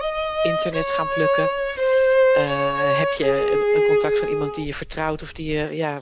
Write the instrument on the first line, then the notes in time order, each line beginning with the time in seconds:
violin
0.00 D#5
0.73 C#5
1.76 C5
2.47 C#5
3.20 G#4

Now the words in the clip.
internet gaan plukken. Eh, heb je een, een contact van iemand die je vertrouwt of die je, ja,